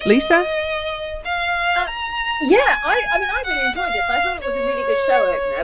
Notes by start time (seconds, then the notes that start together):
0.00 D#5
1.24 F5
1.86 A#5
2.51 G#5
3.43 F#5
3.75 F5
4.41 C#5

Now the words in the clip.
Lisa? Yeah, I, I mean, I really enjoyed this. I thought it was a really good show opener,